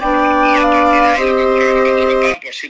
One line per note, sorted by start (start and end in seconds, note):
0.00 1.15 B3
0.00 1.17 D4
0.00 1.14 D5
0.00 0.59 G5
0.61 1.17 F5
1.14 2.33 C4
1.14 2.34 G4
1.14 2.32 C5
1.14 2.34 D#5